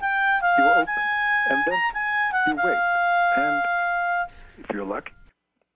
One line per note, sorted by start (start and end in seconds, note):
0.00 0.41 G5
0.41 0.84 F5
0.86 1.70 G#5
1.70 1.91 A#5
1.93 2.31 G#5
2.31 2.53 F#5
2.56 4.28 F5